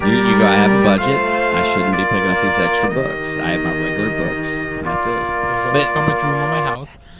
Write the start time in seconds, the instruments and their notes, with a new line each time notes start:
0.00 cello G3, trombone G4, violin A#4, trumpet D5
0.95 cello A3, trombone F4, violin C5, trumpet F5
1.93 cello A#3, violin A#4, trumpet D5
2.89 cello D#3, trombone G4, trumpet D#5
4.84 cello A#3, trombone F4, trumpet D5